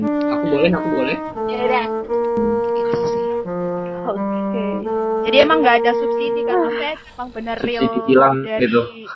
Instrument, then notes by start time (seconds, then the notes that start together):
bassoon
0.00 D4
0.70 D#4
1.34 A3
2.08 A#3
3.44 F3
4.14 G3
4.83 A3
5.49 A#3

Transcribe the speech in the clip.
Aku boleh, aku boleh. Ya udah. Kayak gitu sih. Oke. Jadi emang nggak ada subsidi kan? Maksudnya emang bener real Subsidi hilang dari gitu.